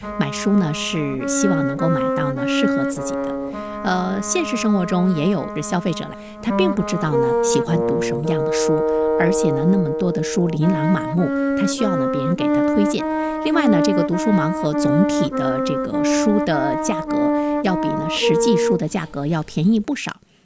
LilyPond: \new Staff \with { instrumentName = "bassoon" } { \time 4/4 \tempo 4 = 102 gis2 cis'4 c'4 | cis'4 cis4 gis2~ | gis2. g8 gis8 | ais4 ais,4 dis2~ |
dis2 dis'4 cis'4 | c'4 d'4 dis'4 d'4 | dis'4 d'4 c'4 d'4 | dis'4 d'4 dis'4 ais4 | }